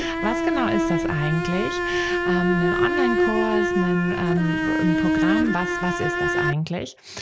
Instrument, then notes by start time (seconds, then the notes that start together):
cello
0.00 E4
1.09 F4
4.36 D#4
5.46 F4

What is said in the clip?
was genau ist das eigentlich? Ähm, ein Online-Kurs, ein, ähm, ein Programm, was, was ist das eigentlich?